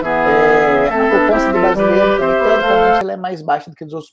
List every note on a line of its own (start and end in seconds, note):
0.00 0.87 E3
0.00 0.89 B3
0.00 0.89 G#4
0.00 1.73 E5
0.88 1.08 A3
0.88 1.10 C4
0.88 1.31 A4
1.08 1.29 B3
1.08 1.31 D4
1.31 1.74 C4
1.31 1.52 E4
1.31 1.53 G4
1.52 1.73 F4
1.52 1.75 A4
1.73 2.17 G3
1.73 2.62 G4
1.73 2.20 B4
1.73 2.16 D5
2.18 2.38 C4
2.18 3.01 C5
2.18 2.60 E5
2.38 2.59 B3
2.60 3.01 A3
2.60 3.01 A4
2.60 3.01 F5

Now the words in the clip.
é, a poupança do brasileiro também, teoricamente, ela é mais baixa do que dos outros